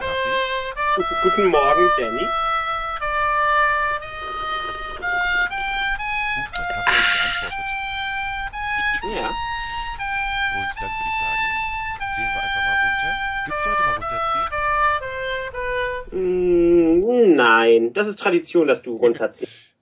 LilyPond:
\new Staff \with { instrumentName = "oboe" } { \time 4/4 \tempo 4 = 120 c''4. d''8 e''4 d''4 | e''2 d''2 | dis''2 f''4 g''4 | gis''4 f''2 g''4~ |
g''4 gis''4 ais''2 | g''4. a''2~ a''8 | g''2. d''4 | e''4 d''4 c''4 b'4 | }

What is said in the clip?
Kaffee. Guten, guten Morgen, Danny. Huch, mein Kaffee hat geantwortet. Ja. Und dann würde ich sagen, zählen wir einfach mal runter. Willst du heute mal runterzählen? Hm, nein, das ist Tradition, dass du runterziehst.